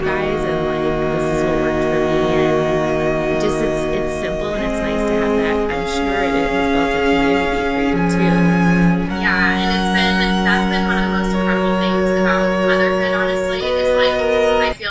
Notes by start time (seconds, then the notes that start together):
0.00 D#3 A#3 F#4 D#5
4.54 G#3 C4 G#4
5.68 C#4 F5
7.92 F3 G#5
9.08 F#3 A#4 F#5
11.33 F#4 C#5
13.58 B3 B4 D#5
14.18 A#4